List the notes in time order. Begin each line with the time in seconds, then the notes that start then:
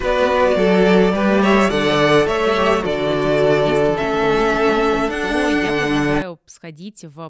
0.00 B3 F#4 B4 D5
0.56 F#3 A4
1.12 G3 G4 B4
1.41 C#5 E5
1.70 D3 A4 D5 F#5
2.26 A3 C#5 E5
2.56 G4
2.79 F#4 A4
2.85 D3 D5
3.97 A3 C#4 E5
5.08 D4 F#5
5.65 D3